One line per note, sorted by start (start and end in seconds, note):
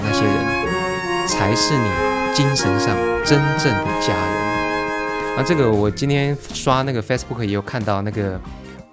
0.00 0.64 C#4
0.00 0.67 F4
0.00 1.29 C#5
0.00 0.66 G#5
0.66 1.29 F#3
0.66 0.99 F#4
0.66 1.30 A#5
0.99 1.27 F4
1.27 1.93 G#3
1.27 1.91 D#4
1.27 2.56 C5
1.27 3.22 G#5
1.93 2.57 C4
1.93 2.56 G#4
2.56 2.90 C#4
2.56 3.20 F4
2.56 3.85 A#4
2.90 3.22 A#3
3.22 5.77 D#4
3.22 3.55 D#4
3.22 3.84 G5
3.55 3.84 D#3
3.84 5.75 G#3
3.84 5.77 C5
3.84 5.75 G#5